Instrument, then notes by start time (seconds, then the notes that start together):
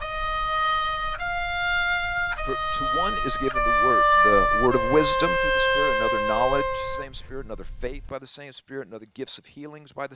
oboe
0.00 D#5
1.18 F5
2.36 D#5
3.54 D5
4.70 C5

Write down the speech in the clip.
For to one is given the word the word of wisdom through the Spirit, another knowledge, same Spirit, another faith by the same Spirit, another gifts of healings by the